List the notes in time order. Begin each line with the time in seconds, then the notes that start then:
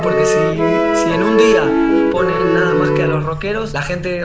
0.00 F#3 F#4 A4 D#5
0.54 G#3 E4 B4 E5
1.08 A3 A4 C#5
1.61 C#4 E4 A4
1.87 G#3 B4
2.14 F#3 F#4 A4 C#5
2.43 E3
2.68 D3 B4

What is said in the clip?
Porque si, si en un día ponen nada más que a los rockeros, la gente